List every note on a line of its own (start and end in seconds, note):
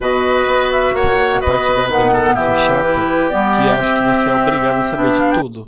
0.00 0.46 B2
0.00 1.89 F#4
0.00 0.95 B4
0.00 0.72 D#5
0.46 0.93 B3
0.72 0.95 E5
0.93 1.40 A#3
0.93 1.40 C#5
0.93 1.41 F#5
1.40 1.87 B3
1.40 2.11 B4
1.40 1.88 D#5
1.87 2.35 D#3
1.87 2.83 B3
1.87 2.35 F#5
2.13 2.34 A4
2.34 3.30 E3
2.34 5.41 G4
2.34 2.82 E5
2.83 3.30 E4
2.83 3.29 B4
3.29 3.77 G3
3.29 3.77 B3
3.29 3.76 D5
3.77 4.94 C4
3.77 4.95 C4
3.77 5.19 E5
4.94 5.42 B3
4.94 5.41 D4
5.19 5.31 F5
5.31 5.42 G5